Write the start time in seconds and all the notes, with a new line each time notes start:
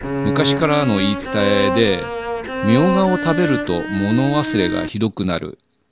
0.03 C#3
0.60 C#4
1.25 C4
1.83 A#3
2.47 C4
3.04 D4
3.67 D#4